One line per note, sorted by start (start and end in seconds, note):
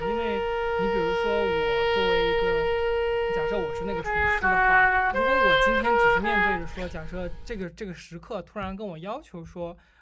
0.00 4.02 A#4
4.04 4.41 G#4
4.41 5.14 F#4
5.14 5.83 C5
5.83 6.20 A#4
6.23 6.59 G#4